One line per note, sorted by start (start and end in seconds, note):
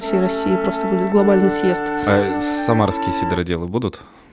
0.00 1.12 A3
0.00 1.13 C#4
0.00 3.38 A4
0.00 1.13 E5
1.12 2.26 D3
1.12 2.83 D4
1.12 2.56 F#5
2.29 2.85 D4
2.56 2.81 G5
2.81 3.38 C#4
2.81 3.38 E4
2.81 3.38 A5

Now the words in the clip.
всей России, просто будет глобальный съезд. А самарские сидороделы будут?